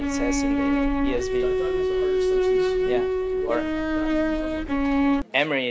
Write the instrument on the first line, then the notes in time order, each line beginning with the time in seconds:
viola
0.00 C#4
1.19 F#4
3.48 D#4
4.68 C#4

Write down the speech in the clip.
it says in the ESV. Diamond is the hardest substance. Yeah, or That and marble, I think. emery,